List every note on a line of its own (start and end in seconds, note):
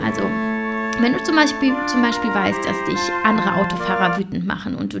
0.00 1.68 A3
0.00 1.68 E4
0.00 1.66 C#5
0.00 2.09 A5
1.66 2.51 D4
1.66 2.51 F4
1.66 2.08 D5
2.09 2.51 A#4
2.09 2.93 A#5
2.51 2.93 E4
2.51 2.93 G4
2.51 3.77 C5
2.93 3.34 F4
2.93 4.18 F4
2.93 3.24 A5
3.24 3.34 A#5
3.34 3.76 F3
3.34 3.76 A5
3.76 4.18 A#3
3.76 4.18 D5
3.76 4.18 F5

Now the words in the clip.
Also wenn du zum Beispiel, zum Beispiel weißt, dass dich andere Autofahrer wütend machen und du